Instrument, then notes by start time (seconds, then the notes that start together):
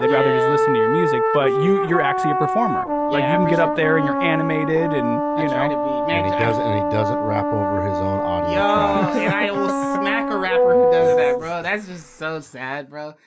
trombone
0.00 A4
1.40 G4
1.91 F#4
2.86 D4
3.78 C#4
4.78 D4
9.51 C#4
10.46 B3